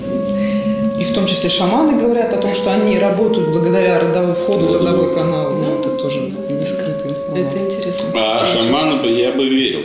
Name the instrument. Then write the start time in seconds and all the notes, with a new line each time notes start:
horn
0.00 C#5
2.11 B4
3.16 A#4
4.20 C5
6.33 C#5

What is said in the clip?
В том числе шаманы говорят о том, что они работают благодаря родовому входу в родовой канал. Да. Ну, это тоже да. не скрытый. Это интересно. А шаманы бы я бы верил